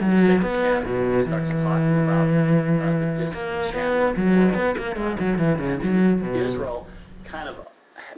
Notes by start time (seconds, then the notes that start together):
0.00 F#3
0.42 B3
0.85 B2
1.25 E3
3.33 A#3
3.73 B3
4.16 F#3
4.54 B3
4.77 A#3
4.95 G#3
5.19 F#3
5.38 E3
5.58 C#3
5.83 F#3
6.21 B2